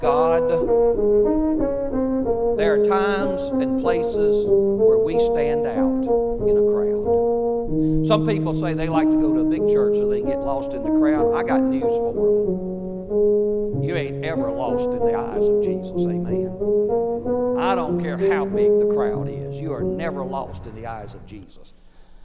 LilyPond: \new Staff \with { instrumentName = "tuba" } { \time 4/4 \tempo 4 = 94 b4 ais8 gis8 dis'8 cis'8 c'8 ais8 | gis4 cis'8 c'8 ais8 gis8 g8 a8 | ais4 c'8 ais8 gis4 ais4 | dis2 dis'4 gis4 |
cis'4 dis'8 ais8 c'8 ais8 gis8 fis8~ | fis8 gis4 cis4 cis'8 b8 ais8 | gis8 fis8 f8 fis8 gis8 ais8 b4 | f8 g8 gis4 cis4 fis4 | }